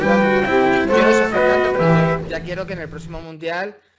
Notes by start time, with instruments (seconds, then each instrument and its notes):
0.00 double bass G3, cello G4, saxophone B4, trumpet G5
0.22 cello F#4
0.45 double bass C4, cello E4, saxophone G4
0.86 double bass A3, cello A4, saxophone C5, trumpet F#5
1.31 double bass B3, cello F#4, saxophone B4, trumpet D#5
1.75 double bass E3, cello G4, trumpet E5